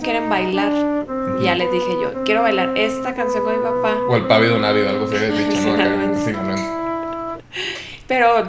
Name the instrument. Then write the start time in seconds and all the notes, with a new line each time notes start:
bassoon
0.00 D#4
0.52 D4
1.06 C4
1.58 B3
2.12 C4
3.15 B3
4.20 C4
5.27 D4
6.32 E4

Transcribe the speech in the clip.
quieren bailar. Y ya les dije yo, quiero bailar esta canción con mi papá. O el pávido návido, algo así habías dicho, ¿no? Acá. Pero